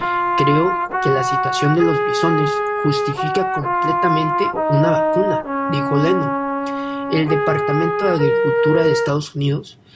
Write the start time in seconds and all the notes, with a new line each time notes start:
0.00 F4
0.91 F#4
1.79 G#4
3.17 F#4
3.63 F4
4.56 D#4
5.44 C#4
7.27 G#4
8.18 A#4